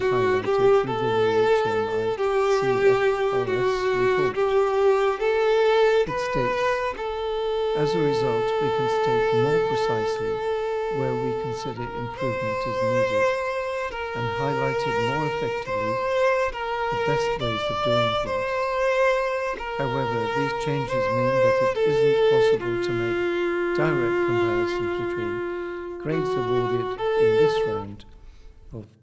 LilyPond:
\new Staff \with { instrumentName = "violin" } { \time 4/4 \tempo 4 = 69 fis'8 g'8 a'4. g'4. | fis'4 g'4 a'4 b'4 | a'1~ | a'4. ais'8 c''2 |
ais'2 c''4 ais'4 | d''4 c''4. ais'4. | c''4 a'4 f'2~ | f'2 fis'4 a'4 | }